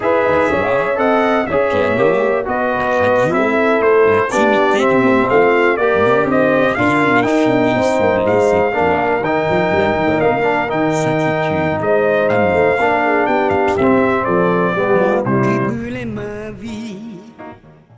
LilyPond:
<<
  \new Staff \with { instrumentName = "trumpet" } { \time 4/4 \tempo 4 = 122 e''2 fis''4 e''4~ | e''4 dis''4.~ dis''16 e''4 c''16~ | c''8. d''4 e''4 f''4 d''16~ | d''8. dis''4 f''4 g''4~ g''16~ |
g''8. f''2 g''4~ g''16~ | g''8. f''4 g''2~ g''16 | dis''4 f''2 g''8 f''8 | e''4 d''2 c''4 | }
  \new Staff \with { instrumentName = "horn" } { \time 4/4 b'4 cis''4 dis''4 cis''4~ | cis''4 b'4.~ b'16 a'4~ a'16~ | a'8. g'2 f'4 ais'16~ | ais'8. c''4 ais'2 c''16~ |
c''4.~ c''16 ais'2~ ais'16~ | ais'1 | c''2 ais'8 gis'8 g'4~ | g'4 a'4 g'8 f'8 e'4 | }
  \new Staff \with { instrumentName = "trombone" } { \time 4/4 gis'2 a'4 gis'4 | g'4 fis'4.~ fis'16 e'4~ e'16~ | e'8. d'4 c'2 g'16~ | g'4.~ g'16 f'4 dis'4~ dis'16~ |
dis'4.~ dis'16 d'4 dis'4~ dis'16~ | dis'4~ dis'16 d'8 dis'2~ dis'16~ | dis'2 d'2 | c'2 b4 g4 | }
  \new Staff \with { instrumentName = "tuba" } { \time 4/4 e'8 dis'8 cis'4 c'4 cis'8 b8 | ais4 b4.~ b16 c'4 a16~ | a8. b4 c'4 a4 ais16~ | ais8. c'4 d'4 dis'8 d'8 c'16~ |
c'16 ais8 gis4 ais4 dis8 f8 g16~ | g16 dis8 ais4 dis2~ dis16 | gis4. a8 ais4 b4 | c'4 f4 g4 c4 | }
>>